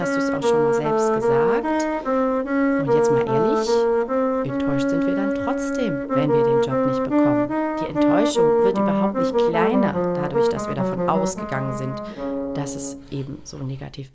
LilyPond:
\new Staff \with { instrumentName = "bassoon" } { \time 4/4 \tempo 4 = 148 cis'4 ais4 a4 ais4 | dis'4 c'4 cis'4 ais4 | a4 ais4 c'4 cis'4~ | cis'2. c'8 ais8~ |
ais8 c'4 d'4 dis'4 d'8~ | d'8 ais4 g4 c'8 ais8 a8 | g8 f4 ais8 gis8 fis8 f8 fis8 | gis2 cis2 | }